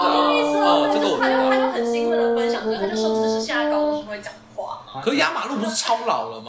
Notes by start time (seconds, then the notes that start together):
0.00 D4
1.16 C4
1.72 A#3
2.61 A3
2.76 G3
2.89 A3
3.47 D4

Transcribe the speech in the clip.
哦，这个我知道。他就他就很兴奋的分享这个，他就说这是现在高中生会讲的话。可是压马路不是超老了吗？